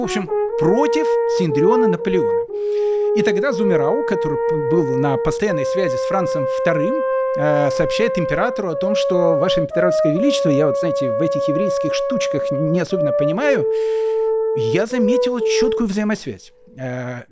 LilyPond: \new Staff \with { instrumentName = "horn" } { \time 4/4 \tempo 4 = 121 fis'8 gis'8 ais'2 a'4 | ais'4 gis'2 ais'4~ | ais'2. c''4~ | c''1~ |
c''4. cis''2 dis''8~ | dis''8 cis''2.~ cis''8~ | cis''2 d''4 a'4~ | a'2 b'4 a'4 | }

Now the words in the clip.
в общем, против синдриона Наполеона. И тогда Зумерау, который был на постоянной связи с Францем II, э, сообщает императору о том, что Ваше Императорское Величество, я вот, знаете, в этих еврейских штучках не особенно понимаю, я заметил четкую взаимосвязь, э,